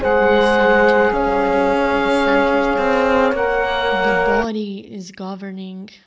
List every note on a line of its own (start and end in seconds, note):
0.00 1.12 G#3
0.00 3.33 G#4
0.00 1.11 C5
0.00 1.13 F#5
1.12 2.77 C#4
1.12 4.45 C#5
1.12 3.35 F5
2.77 3.32 C4
3.32 4.43 A#3
3.32 4.45 A#4
3.32 4.45 F#5